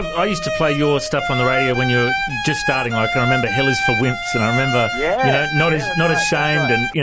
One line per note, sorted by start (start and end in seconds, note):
0.01 1.16 D#5
1.18 1.73 F5
1.73 2.29 G5
2.29 2.87 G#5
2.90 3.45 F5
3.45 4.02 G5
4.02 5.18 F5
5.18 5.76 G5
5.80 6.34 G#5
6.34 6.91 G5